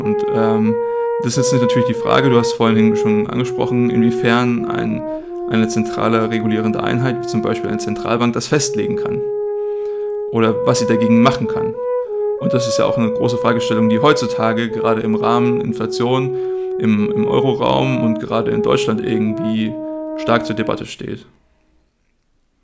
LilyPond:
\new Staff \with { instrumentName = "horn" } { \time 4/4 \tempo 4 = 92 gis'4 ais'4 b'4 ais'4 | gis'4 fis'2 f'8 dis'8 | f'1~ | f'4 gis'2. |
b'4. a'8 b'8 gis'8 cis''4 | b'2~ b'8 a'8 gis'4 | fis'2 gis'4 dis'4 | gis'4 fis'8 e'8 dis'2 | }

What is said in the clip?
Und ähm, das ist jetzt natürlich die Frage, du hast vorhin schon angesprochen, inwiefern ein, eine zentrale regulierende Einheit, wie zum Beispiel eine Zentralbank, das festlegen kann. Oder was sie dagegen machen kann. Und das ist ja auch eine große Fragestellung, die heutzutage gerade im Rahmen Inflation im, im Euroraum und gerade in Deutschland irgendwie stark zur Debatte steht.